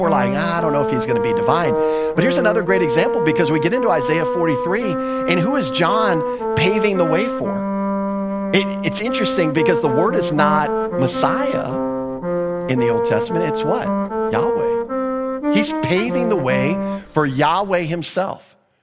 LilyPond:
\new Staff \with { instrumentName = "bassoon" } { \time 4/4 \tempo 4 = 113 g4 a4 ais4 dis4 | f4 ais2 b4~ | b4 c'2 b4 | a4 c'4 g2~ |
g4 c'4 ais8 a8 f8 g8 | a8 f8 c'4 c4 f4 | ais4 a4 g8 a8 ais4 | c'4 d'8 dis'8 f'16 f8. g4 | }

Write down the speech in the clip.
were like, ah, I don't know if he's going to be divine. But here's another great example because we get into Isaiah 43, and who is John paving the way for? It, it's interesting because the word is not Messiah in the Old Testament, it's what? Yahweh. He's paving the way for Yahweh himself.